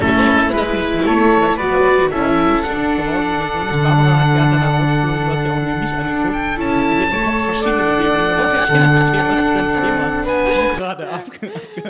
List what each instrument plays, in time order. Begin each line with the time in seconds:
0.00 double bass A3, viola C#4, flute E4, oboe A4
0.50 double bass G#3, viola E4, oboe B4
1.05 double bass A3, flute A4, oboe C#5
1.56 double bass B3, viola F#4, flute B4, oboe D5
2.10 double bass C#4, viola E4, flute A4, oboe E5
2.62 double bass D4, viola D4, oboe F#5
3.70 double bass D3
6.05 double bass D4
6.32 oboe G5
6.56 double bass C#4, viola E4, oboe A5
7.10 double bass A3, viola A4, flute C#5
7.61 double bass D4, flute D5, oboe F#5
8.68 double bass D3, viola D4, flute A4
9.21 double bass D4
9.74 double bass C4
10.24 double bass B3, flute B4, oboe G#5